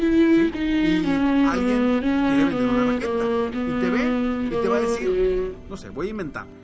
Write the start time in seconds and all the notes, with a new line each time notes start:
0.00 E4
0.54 D#4
1.04 C#4
1.52 B3
2.01 C#4
2.51 B3
3.02 A#3
3.53 B3
4.51 A#3
5.01 F#3